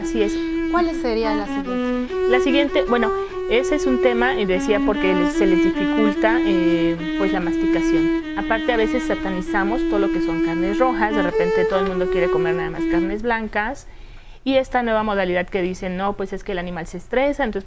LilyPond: \new Staff \with { instrumentName = "viola" } { \time 4/4 \tempo 4 = 146 e'2. d'8 cis'8 | b4 fis'4 e'8 fis'8 g'4 | fis'2. cis'4 | d'4 e'4 d'4 e'4~ |
e'4 dis'4 e'2 | dis'2. e'4~ | e'2. d'8 a'8~ | a'8 g'8 fis'2 e'4 | }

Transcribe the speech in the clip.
Así es. ¿Cuál sería la siguiente? La siguiente, bueno, ese es un tema, y decía, porque se les dificulta eh, pues la masticación. Aparte a veces satanizamos todo lo que son carnes rojas, de repente todo el mundo quiere comer nada más carnes blancas. Y esta nueva modalidad que dicen, no, pues es que el animal se estresa, entonces